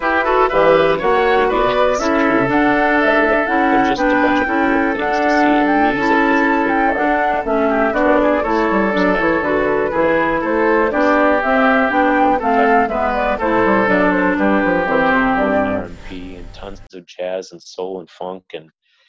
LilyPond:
<<
  \new Staff \with { instrumentName = "flute" } { \time 4/4 \tempo 4 = 121 b'4 e''4 fis''4 d''4 | e''4 fis''4 e''4 fis''4 | g''2 fis''4. g''8 | a''4. g''8 fis''4 e''4 |
d''4 cis''4 d''8 cis''8 b'4~ | b'4 c''4 d''4 e''4 | g''4 f''4 e''8 d''8 c''4 | d''8 c''8 b'4 c''4 d''4 | }
  \new Staff \with { instrumentName = "oboe" } { \time 4/4 g'8 a'8 b'4 cis''4 b'4 | a'1 | b'4 a'2.~ | a'2.~ a'8 g'8 |
fis'8 gis'8 a'2. | gis'4 a'4 g'2~ | g'4 a'4 b'4 a'4~ | a'4 g'2. | }
  \new Staff \with { instrumentName = "clarinet" } { \time 4/4 e'8 fis'8 g'4 fis'2 | e'4 d'2 e'4 | d'4 e'4 d'2 | e'2 d'4 cis'4 |
d'4 e'4 d'8 e'8 fis'4 | e'2 d'4 c'4 | d'4 c'4 b4 e'4 | d'2 c'2 | }
  \new Staff \with { instrumentName = "bassoon" } { \time 4/4 e'4 e4 ais4 b4 | cis'4 d'2 cis'4 | b4 cis'4 d'2 | cis'2 d'4 a4 |
b4 a8 g8 fis8 e8 d4 | e4 a4 b4 c'4 | b4 a4 gis4 a8 g8 | fis4 g8 f8 e8 c8 g,4 | }
>>